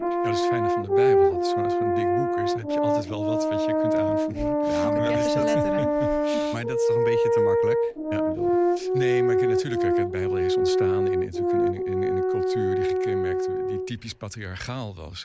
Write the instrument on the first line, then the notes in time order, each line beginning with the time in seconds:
horn
0.00 F4
0.88 G4
1.31 F4
2.62 D4
3.06 D#4
4.33 D4
6.63 A#4
7.95 D#4
8.36 F4
8.78 F#4
9.66 F4
10.09 F#4
11.33 F4
11.76 F#4